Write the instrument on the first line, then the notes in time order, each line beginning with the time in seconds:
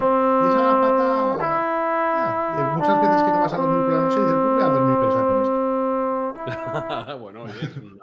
trombone
0.00 C4
1.41 E4
2.79 D4
3.55 C4
6.34 E4